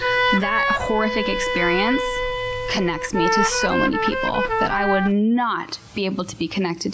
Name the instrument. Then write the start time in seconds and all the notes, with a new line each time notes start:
oboe
0.00 B4
0.41 C#5
0.79 B4
3.13 A4
3.50 B4
3.69 C5
3.92 A4
4.10 C5
4.33 B4
4.49 A4
4.69 G4